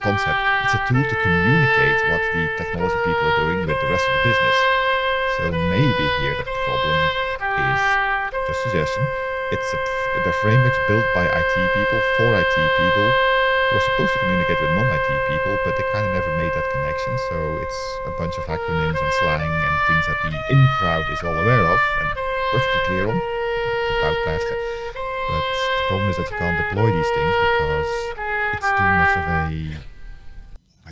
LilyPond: \new Staff \with { instrumentName = "oboe" } { \time 4/4 \tempo 4 = 65 g'4 a'2 ais'4 | c''2 b'4 c''4 | g'4 c''2.~ | c''1~ |
c''1 | ais'8 c''8 d''4 dis''4 d''4 | c''4 ais'2 c''4~ | c''8 gis'8 ais'4. gis'8 g'4 | }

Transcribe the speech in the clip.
concept. It's a tool to communicate what the technology people are doing with the rest of the business. So maybe here the problem is just a suggestion. It's a, the frameworks built by IT people for IT people who are supposed to communicate with non-IT people, but they kind of never made that connection. So it's a bunch of acronyms and slang and things that the in crowd is all aware of and perfectly clear on. I doubt that. but the problem is that you can't deploy these things because it's too much of a how